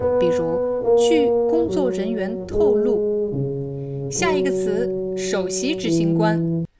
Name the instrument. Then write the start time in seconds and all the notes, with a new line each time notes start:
tuba
0.00 B3
0.83 A#3
1.67 F#3
2.52 G#3
3.32 C#3
4.18 F#3
5.83 E3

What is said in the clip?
比如“据工作人员透露”。下一个词“首席执行官”，